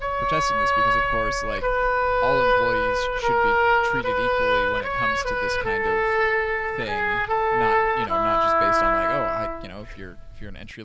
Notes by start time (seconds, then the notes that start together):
0.00 C#5
1.61 B4
3.22 A#4
4.04 B4
4.84 C#5
5.24 B4
5.64 A4
6.87 G#4
7.28 A4
8.08 E4